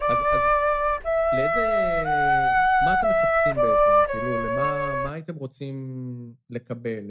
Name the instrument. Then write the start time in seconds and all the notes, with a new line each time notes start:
flute
0.00 D5
1.04 E5
2.04 F#5
3.02 E5
3.56 D5
4.07 C#5